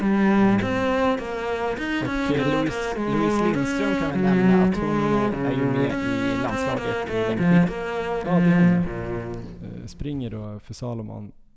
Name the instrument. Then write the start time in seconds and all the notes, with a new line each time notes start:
cello
0.00 G3
0.61 C4
1.18 A#3
1.77 D#4
2.05 C#4
2.37 C4
2.67 A#3
2.95 G#3
3.54 C#4
4.13 F#3
4.74 G#3
5.32 C#3
5.90 C#4
6.49 C4
6.77 A#3
7.07 A3
7.39 F3
7.67 A#3
8.25 F3
8.85 A#2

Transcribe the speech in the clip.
Um, och Fyll... Louise, Louise Lindström kan vi nämna att hon är ju med i landslaget i längdskidor. Ja, det är hon ja. Springer då för Salomon